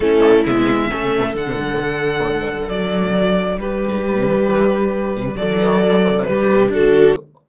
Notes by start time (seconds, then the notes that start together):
0.00 A3 C#4 E4 A4
0.46 G#3 B3 E5
0.90 A3 C#4 A4
1.34 D3 D4 F#5
2.69 F#3 D5
3.57 G3 G4 B4
5.35 F#3 A4 D5
6.24 G3 G4 B4
6.68 D4 F#4 A4